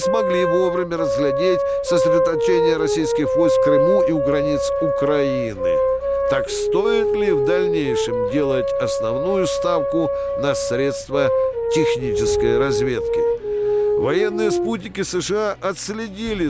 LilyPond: \new Staff \with { instrumentName = "horn" } { \time 4/4 \tempo 4 = 130 c''2 cis''2 | c''4 ais'4 gis'8 ais'8 c''4~ | c''4 cis''2. | c''4 cis''4 gis'2~ |
gis'4 a'8 b'8 cis''2~ | cis''1 | c''4 ais'4 gis'2 | ais'4 gis'4. fis'8 f'4 | }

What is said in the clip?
смогли вовремя разглядеть сосредоточение российских войск в Крыму и у границ Украины. Так стоит ли в дальнейшем делать основную ставку на средства технической разведки? Военные спутники США отследили